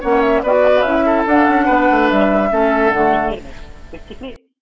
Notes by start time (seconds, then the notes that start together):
0.00 A#3 C#4 C#5 F#5
0.20 E5
0.42 B3 F#4 B4 D5
0.82 C#4 E4 E5
1.05 A4
1.26 D4 F#5
1.48 C#4
1.65 B3 B4
1.90 A3
2.09 G3 E5
2.50 A3 C#4 A4
2.91 D3 A3 F#5